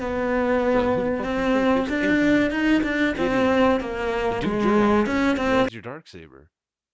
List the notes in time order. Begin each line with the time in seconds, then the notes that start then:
0.00 B3
1.23 C4
1.89 D4
2.50 D#4
2.82 D4
3.17 C4
3.80 A#3
4.44 G#3
5.06 C#4
5.36 C4